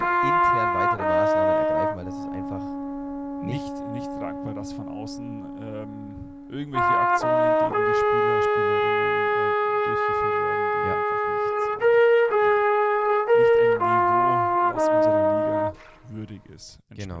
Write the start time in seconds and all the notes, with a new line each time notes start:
0.00 F4
0.99 D#4
1.96 C#4
6.74 F4
7.21 D#4
7.73 G#4
11.80 A#4
12.30 G#4
13.27 A#4
13.79 F4
14.75 D#4